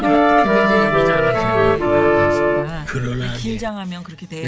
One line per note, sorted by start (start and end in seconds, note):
0.00 0.45 D4
0.00 0.46 A4
0.00 1.33 D5
0.00 0.44 F5
0.45 0.90 G3
0.45 0.68 A#4
0.45 1.78 E5
0.69 0.91 A4
0.90 1.33 E3
0.90 1.14 G4
1.14 1.34 A#4
1.33 1.77 A3
1.33 1.55 A4
1.33 1.78 C#5
1.55 1.77 G4
1.77 2.66 D3
1.77 2.67 F4
1.77 2.68 A4
1.77 2.68 D5